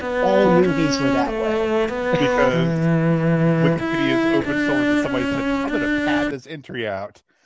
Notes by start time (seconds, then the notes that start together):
0.00 B3
0.65 C#4
1.25 A3
1.88 B3
2.52 E3
3.78 E4
4.45 D4
5.05 C#4
5.68 D4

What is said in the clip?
All movies were that way. Because Wikipedia is open source, and somebody said, "I'm going to pad this entry out